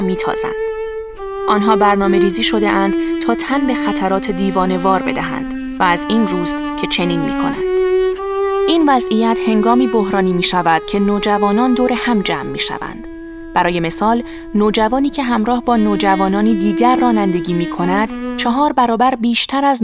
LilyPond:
\new Staff \with { instrumentName = "viola" } { \time 4/4 \tempo 4 = 103 a'2 g'4. f'8 | e'2 d'4 c'4~ | c'2 d'2 | cis'4 fis'4 g'4 fis'4~ |
fis'2 gis'2~ | gis'2 e'2~ | e'2. dis'4 | e'2 dis'8 cis'8 b4 | }